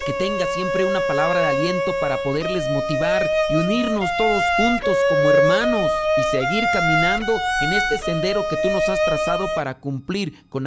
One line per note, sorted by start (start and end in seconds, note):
0.00 2.40 C#5
2.40 4.00 D#5
4.00 4.80 F5
4.82 5.60 C#5
5.60 6.40 D#5
6.40 7.20 F5
7.21 8.01 F#5
8.01 9.61 D#5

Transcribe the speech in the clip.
que tenga siempre una palabra de aliento para poderles motivar y unirnos todos juntos como hermanos y seguir caminando en este sendero que tú nos has trazado para cumplir con